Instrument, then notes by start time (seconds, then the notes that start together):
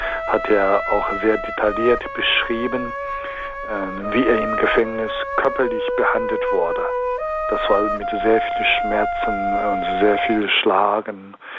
flute
0.00 E5
1.59 D#5
2.01 C#5
4.01 D#5
4.82 C#5
5.60 B4
7.18 D#5
8.00 F5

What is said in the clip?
hat er auch sehr detailliert beschrieben, wie er im Gefängnis körperlich behandelt wurde. Das war mit sehr viel Schmerzen und sehr viel Schlagen